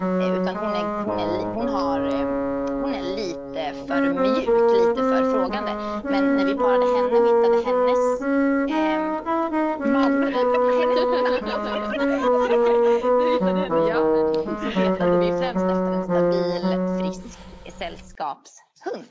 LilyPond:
\new Staff \with { instrumentName = "bassoon" } { \time 4/4 \tempo 4 = 112 fis4 gis4 gis,4 cis4~ | cis2.~ cis16 cis'8 c'16~ | c'16 ais4 c'4 gis4 cis'8.~ | cis'16 b4 ais4 b4 cis'8.~ |
cis'16 dis'4 e'8 dis'8 cis'4 b8.~ | b4~ b16 gis4 cis'8 b8 ais8.~ | ais16 b8. fis8 e8 dis4 gis8 fis8 | f4 fis4 f4 fis4 | }